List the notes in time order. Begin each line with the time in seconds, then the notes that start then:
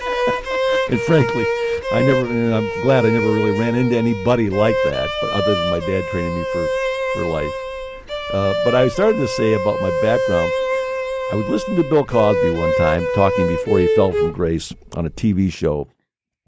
0.00 B4
0.44 C5
0.91 A#4
1.82 C5
2.23 A#4
4.51 C5
4.92 D5
5.79 C5
8.08 D5
8.93 C5
12.10 B4
12.54 C5
12.97 B4
13.66 A4
14.11 G#4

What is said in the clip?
and frankly, I never, and I'm glad I never really ran into anybody like that, but other than my dad training me for, for life. Uh, but I started to say about my background. I was listening to Bill Cosby one time talking before he fell from grace on a TV show.